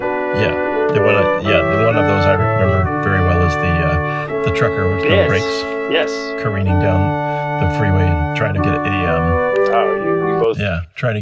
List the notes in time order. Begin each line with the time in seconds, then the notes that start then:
0.00 B3 D4 F#4 B4
0.73 A3
0.94 G3 B4 D5
1.17 F#3
1.42 E3 G4 C#5 E5
1.90 D3 A4 D5 F#5
2.37 A2 C#5 E5
2.62 G4
2.83 D3 F#4 A4 D5
4.27 A3 C#4 E5
6.64 D3 D4 F#5
8.55 D4 F#4 D5
9.05 B3 B4
9.51 G3 G4
9.77 A4
10.00 E3 G4
10.21 F#4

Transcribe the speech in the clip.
Yeah, the one. I- Yeah, the one of those I remember very well is the uh, the trucker with no Yes. brakes Yes. careening down the freeway and trying to get a um Oh, you we both yeah trying to